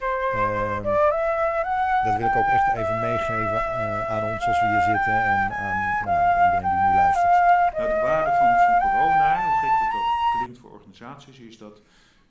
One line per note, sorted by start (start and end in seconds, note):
0.00 0.83 C5
0.83 1.10 D5
1.10 1.63 E5
1.63 2.18 F#5
2.20 2.75 G5
2.75 4.40 E5
4.40 4.93 F5
4.93 5.48 G5
5.49 6.04 G#5
6.05 6.60 F5
6.62 7.15 G5
7.15 7.70 F5
7.73 8.25 D#5
8.25 8.79 F5
8.79 9.34 G5
9.35 9.90 A5
9.90 10.45 A#5